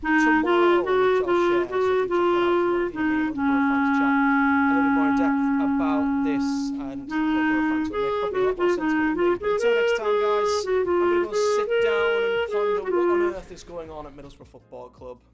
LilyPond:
\new Staff \with { instrumentName = "clarinet" } { \time 4/4 \tempo 4 = 144 dis'4 f'4 fis'4 f'4 | fis'4 f'2 dis'4 | cis'1~ | cis'1~ |
cis'4 dis'2 gis'4 | fis'8 f'8 dis'4 f'8 gis'8 ais'4 | gis'4. fis'8 f'4 gis'4 | ais'2 gis'8. fis'16 f'4 | }